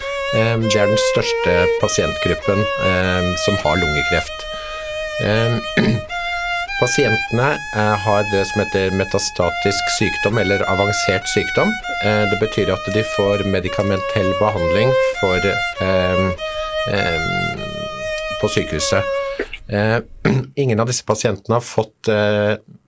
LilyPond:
\new Staff \with { instrumentName = "violin" } { \time 4/4 \tempo 4 = 99 cis''4 c''4 ais'4 dis''4 | cis''4 dis''4 f''4 dis''4~ | dis''2 f''4 g''4 | gis''2.~ gis''8 f''8~ |
f''8 gis''8 fis''8 f''4 fis''4 f''8~ | f''8 dis''2 cis''4. | c''4 f''4 cis''4 dis''4 | f''4 dis''2 cis''4 | }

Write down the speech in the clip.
Um, det er den største pasientgruppen um, som har lungekreft. Um, Pasientene eh, har det som heter metastatisk sykdom eller avansert sykdom. Eh, det betyr at de får medikamentell behandling for, eh, eh på sykehuset. Eh, ingen av disse pasientene har fått eh,